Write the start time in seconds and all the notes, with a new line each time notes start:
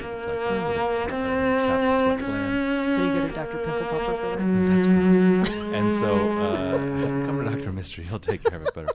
0.00 A#3
1.10 C4
2.20 C#4
3.29 A#3
4.37 F#3
5.45 G#3
6.57 C#3